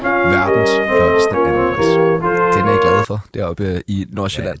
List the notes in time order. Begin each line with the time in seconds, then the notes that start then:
0.00 C#4 F4 F5
0.44 G3 A#4 D#5
0.86 A3 C4 C5
1.12 A4
1.31 A#3 C#4 F4 C#5
1.54 C4
1.76 E3 A#3 G4
2.20 F3 F4 A4 C5
2.63 A#3 A#4 C#5